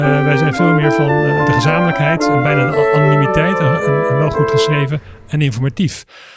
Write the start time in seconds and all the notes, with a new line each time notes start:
0.00 C4 G4 A4 G5
0.25 A#4
0.52 D4 F4 A4 F5
0.80 E4 G5
1.06 D4 F4 A5
1.36 D4 F4
1.61 B3 D5 G5
1.88 C#4 E4 E5
2.17 D4 F4 A4 F5
2.44 G4 B4
2.69 A3 A4 C#5 E5
3.00 G3
3.23 F#3 D5
3.52 C5
3.78 G#3 E4 B4
4.33 A3 A4 C5